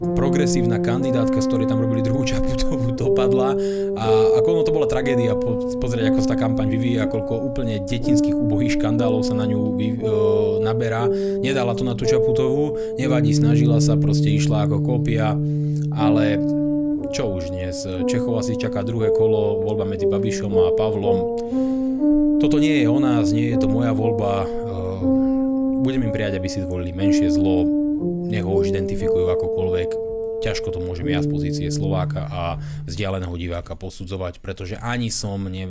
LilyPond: \new Staff \with { instrumentName = "tuba" } { \time 4/4 \tempo 4 = 60 f4 c'2 g4 | a4 b4 c'4 cis'4 | d'4 b4 a4 g4 | a4 d2. |
d'4 cis'4 b4 a4 | g8 a8 ais8 c'8 d'4. c'8 | ais4 c'4 cis'4 d'4 | f8 g8 a2 d4 | }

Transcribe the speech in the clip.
progresívna kandidátka, z ktorej tam robili druhú Čaputovú, dopadla. A ako ono to bola tragédia po, pozrieť, ako sa tá kampaň vyvíja, koľko úplne detinských ubohých škandálov sa na ňu vy, uh, naberá. Nedala to na tú Čaputovú, nevadí, snažila sa, proste išla ako kópia, ale čo už dnes, Čechov asi čaká druhé kolo, voľba medzi Babišom a Pavlom. Toto nie je o nás, nie je to moja voľba. Eh, budem im prijať, aby si zvolili menšie zlo. nech ho už identifikujú akokoľvek, ťažko to môžem ja z pozície Slováka a vzdialeného diváka posudzovať, pretože ani som ne,